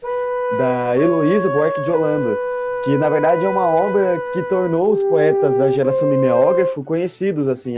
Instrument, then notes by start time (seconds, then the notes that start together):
horn
0.02 B4
0.95 C#5
1.93 B4
4.84 G4
5.82 C5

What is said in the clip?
da Heloísa Buarque de Holanda, que na verdade é uma obra que tornou os poetas da geração mimeógrafo conhecidos, assim,